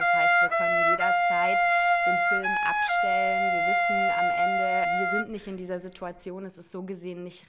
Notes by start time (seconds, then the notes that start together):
0.00 F5
0.50 E5
0.99 F5
2.43 G#5
2.88 F5